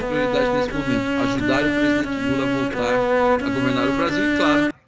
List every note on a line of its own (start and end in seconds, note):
0.00 0.67 B3
0.71 1.39 C#4
1.39 2.04 D4
2.04 2.71 C#4
2.73 3.40 B3
3.40 4.07 C#4
4.09 4.71 D4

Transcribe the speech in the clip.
prioridade nesse momento, ajudar o presidente Lula a voltar a governar o Brasil e, claro,